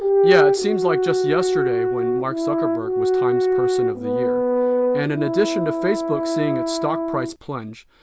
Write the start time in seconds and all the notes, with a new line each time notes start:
0.00 G4
0.56 F#4
2.26 E4
2.81 F#4
3.94 B3
5.08 E4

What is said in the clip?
Yeah, it seems like just yesterday when Mark Zuckerberg was Times Person of the Year. And in addition to Facebook seeing its stock price plunge,